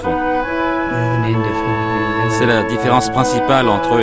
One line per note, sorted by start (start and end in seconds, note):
0.00 0.45 B3
0.00 0.43 D#4
0.00 1.31 B4
0.00 0.41 F#5
0.41 3.16 E4
0.41 0.86 E4
0.41 1.28 G#5
0.86 1.29 E3
1.31 3.15 A3
1.31 3.15 C#5
1.31 2.73 A5
2.73 3.60 F#5
3.15 3.58 B3
3.15 3.58 D#4
3.15 4.02 B4
3.58 4.02 E3
3.58 4.02 E4
3.58 4.02 G#5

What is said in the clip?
font. C'est la différence principale entre eux